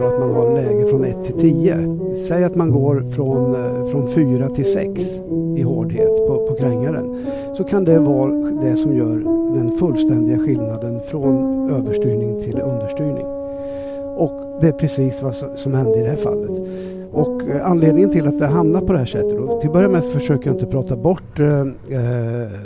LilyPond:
\new Staff \with { instrumentName = "tuba" } { \time 4/4 \tempo 4 = 91 b8 ais8 gis8 fis8 e4 fis4 | b,4 b2 g8 fis8 | e4 a4 b4 cis'4 | d'4 dis'4 e'4 dis'4 |
cis'4 c'4 gis4 cis'4~ | cis'1 | a8 gis8 fis4 b8 cis'8 d'4 | gis8 fis8 gis8 ais8 b4 fis4 | }